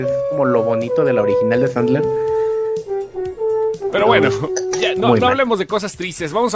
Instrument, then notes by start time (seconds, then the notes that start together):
horn
0.00 C#5
0.86 B4
1.76 A4
2.86 G4
3.13 F#4
3.37 A4
3.80 G4
3.92 F#4
4.02 G4
4.43 F#4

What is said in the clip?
es como lo bonito de la original de Sandler. Pero No, bueno, ya, no, hablemos de cosas tristes, vamos